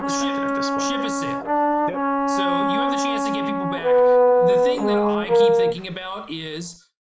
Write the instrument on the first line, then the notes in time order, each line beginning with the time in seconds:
trombone
0.00 C#4
1.44 D4
1.92 C#4
3.81 B3
4.79 G#3
5.27 A#3